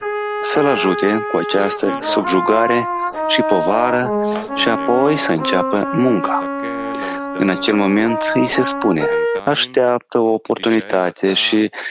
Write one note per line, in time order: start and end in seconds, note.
0.01 1.80 G#4
1.80 2.01 C#4
2.01 2.23 D#4
2.23 3.13 F4
3.14 4.02 D#4
4.02 4.47 G#3
4.47 5.36 C#4
5.39 5.78 C4
5.78 8.02 C#4
8.07 8.51 D#4
8.53 8.97 C#4
8.99 9.39 A#4